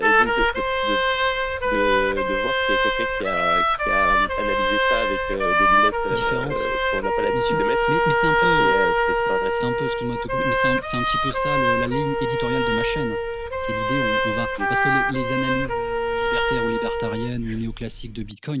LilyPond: \new Staff \with { instrumentName = "oboe" } { \time 4/4 \tempo 4 = 111 a'8 ais'8 c''2 b'4 | c''2 e''4 d''4 | c''2 d''4 ais'4 | c''4 ais'2.~ |
ais'2. c''4 | dis''4 c''4 ais'2~ | ais'4 c''2 g'4 | c''4 ais'2. | }